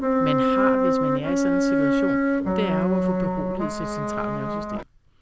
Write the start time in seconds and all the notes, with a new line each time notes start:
0.00 C4
1.21 C#4
2.44 F#3
3.58 G#3